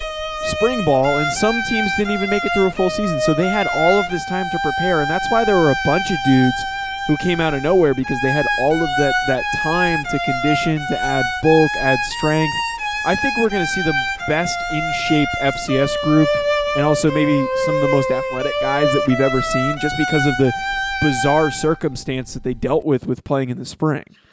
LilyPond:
\new Staff \with { instrumentName = "violin" } { \time 4/4 \tempo 4 = 88 dis''4. f''8 g''4 f''4 | dis''4 f''4 g''2~ | g''2.~ g''8. gis''16~ | gis''8. fis''4 gis''4 f''4 fis''16~ |
fis''8. gis''4 ais''4 gis''4 g''16~ | g''8. f''2~ f''16 d''4~ | d''4 c''2 d''4 | e''4 fis''4 g''2 | }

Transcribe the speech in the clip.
spring ball and some teams didn't even make it through a full season. So they had all of this time to prepare and that's why there were a bunch of dudes who came out of nowhere because they had all of that that time to condition, to add bulk, add strength. I think we're going to see the best in shape FCS group and also maybe some of the most athletic guys that we've ever seen just because of the bizarre circumstance that they dealt with with playing in the spring.